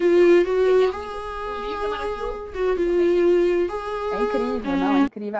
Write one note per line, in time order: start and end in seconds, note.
0.00 0.44 F4
0.44 0.90 F#4
0.91 2.53 G#4
2.54 2.76 F#4
2.76 3.68 F4
3.68 4.61 G#4
4.64 5.07 C#4